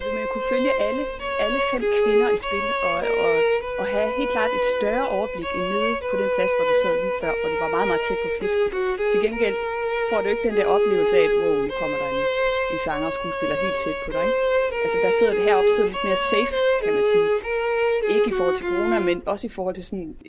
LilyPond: \new Staff \with { instrumentName = "violin" } { \time 4/4 \tempo 4 = 100 c''2 cis''4 gis'4 | cis''4 ais'4 b'2~ | b'4 cis''4 b'2 | ais'2 gis'8 fis'8 gis'8 ais'8~ |
ais'4. gis'2 c''8~ | c''4. cis''2 c''8~ | c''8 ais'4 gis'4 cis''4 c''8 | gis'4 ais'4 gis'8 fis'8 f'4 | }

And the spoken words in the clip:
vil man jo kunne følge alle, alle fem kvinder i spil, og, og, og have helt klart et større overblik end nede på den plads, hvor du sad lige før, hvor du var meget, meget tæt på fisken. Til gengæld får du ikke den der oplevelse af, at wow, nu kommer der en, en sanger og skuespiller helt tæt på dig. Ikke? Altså der sidder heroppe sidder lidt mere safe, kan man sige. Ikke i forhold til corona, men også i forhold til sådan